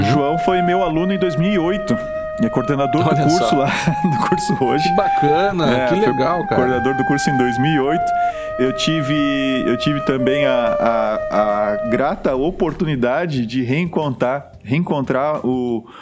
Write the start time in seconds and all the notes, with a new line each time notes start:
0.00 F5
0.93 D#5
2.77 F5
3.70 G#5
4.59 G5
5.55 G#5
6.45 G5
7.85 F5
8.31 D#5
10.16 D5
11.10 D#5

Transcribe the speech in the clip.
o João foi meu aluno em 2008. É coordenador do Olha curso só. lá, do curso Que hoje. bacana, É, que legal, cara. Coordenador do curso em 2008. Eu tive, eu tive também a, a, a grata oportunidade de reencontrar, reencontrar o,